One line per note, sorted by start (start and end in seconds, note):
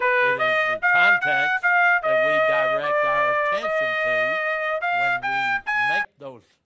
0.00 0.38 B4
0.38 0.78 D#5
0.81 1.20 F5
1.20 1.61 F#5
1.62 2.02 F5
2.02 2.82 D#5
2.82 3.62 D5
3.62 4.81 D#5
4.81 5.21 F5
5.21 5.62 G5
5.66 6.05 G#5